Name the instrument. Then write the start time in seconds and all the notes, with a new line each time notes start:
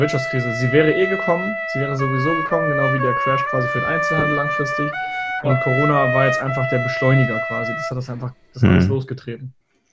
trumpet
0.00 E5
1.98 C#5
2.50 D5
2.98 C#5
3.46 D5
4.92 F#5
5.48 E5
5.92 D#5
6.46 E5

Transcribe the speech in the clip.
Wirtschaftskrise. Sie wäre eh gekommen, sie wäre sowieso gekommen, genau wie der Crash quasi für den Einzelhandel langfristig. Und. Corona war jetzt einfach der Beschleuniger quasi. Das hat das einfach, das Mhm. alles losgetreten.